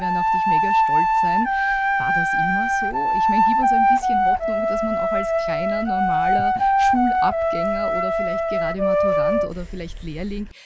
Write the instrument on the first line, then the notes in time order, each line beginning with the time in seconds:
flute
0.00 A5
1.45 G5
2.92 A5
3.62 G5
4.00 F#5
4.39 E5
5.85 F#5
6.59 G5
6.95 F#5
7.30 E5
8.77 D5